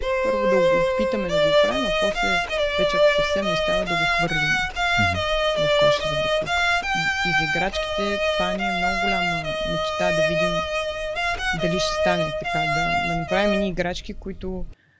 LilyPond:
\new Staff \with { instrumentName = "violin" } { \time 4/4 \tempo 4 = 140 c''2. d''4 | dis''4 f''8. dis''16 d''2 | dis''4 f''4 fis''4 f''4 | dis''4 d''4 dis''4 f''4 |
g''2 dis''2 | f''2 dis''2~ | dis''2 f''8 fis''8 dis''4~ | dis''4 f''2 dis''4 | }